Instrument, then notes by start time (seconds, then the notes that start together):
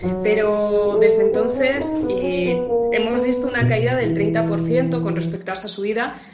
tuba
0.02 F#3
0.44 G#3
0.92 A3
1.32 B3
1.54 C#4
1.80 D#4
2.03 B3
2.21 C#4
2.45 B3
2.67 A#3
3.12 B3
3.60 B2
4.01 E3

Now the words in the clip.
pero desde entonces eh, hemos visto una caída del 30% con respecto a esa subida.